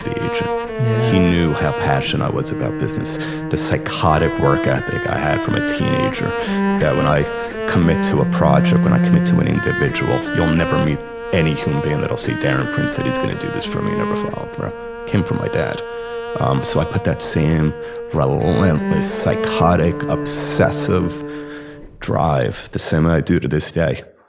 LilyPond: \new Staff \with { instrumentName = "cello" } { \time 4/4 \tempo 4 = 88 ais4 a4 ais4 dis4~ | dis2 e'4 f'8 e'8 | d'8 c'8 ais8 g8 c'8 ais8 a8 g8 | f2 f'8 e'8 d'8 c'8 |
ais2 dis'8 d'8 c'8 ais8 | gis4 ais2.~ | ais2. a8 g8 | a4 d2. | }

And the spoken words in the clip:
the agent. Yeah. He knew how passionate I was about business, the psychotic work ethic I had from a teenager. That when I commit to a project, when I commit to an individual, you'll never meet any human being that'll say Darren Prince said he's going to do this for me never follow through. Came from my dad. Um, so I put that same relentless, psychotic, obsessive drive, the same I do to this day,